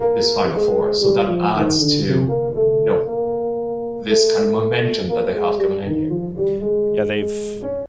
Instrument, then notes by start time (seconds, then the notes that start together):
tuba
0.00 A#3
0.54 G#3
1.01 G3
1.27 F3
1.56 D#3
1.78 D3
2.07 C3
2.28 A#3
2.55 A3
3.06 A#3
4.07 A3
5.09 A#3
5.32 G#3
5.57 G3
5.86 D#3
6.09 F3
6.37 G3
6.60 G#3
7.62 C#4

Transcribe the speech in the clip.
this final four. So that adds to, you know, this kind of momentum that they have going in here. Yeah, they've